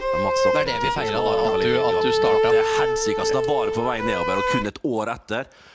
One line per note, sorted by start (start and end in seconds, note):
0.00 0.65 C5
0.65 0.98 A#4
0.99 3.97 A4
3.97 4.64 B4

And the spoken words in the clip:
Ja, Mats Det er det vi feira, da, at du- at du startet. glatt helsike, altså. Da var det på vei nedover, og kun et år etter